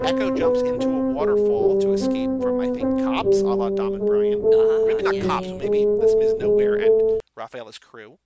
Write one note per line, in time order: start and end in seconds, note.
0.00 0.39 C4
0.40 0.78 B3
0.78 1.18 C4
1.18 1.58 G#3
1.60 2.00 G3
2.00 2.39 C4
2.39 2.79 B3
2.80 3.20 C4
3.23 3.99 G3
3.99 4.39 G#3
4.42 5.00 A3
5.00 5.20 G3
5.21 5.61 F#3
5.62 5.98 G#3
5.98 6.38 A3
6.40 6.80 G#3
6.81 7.20 A3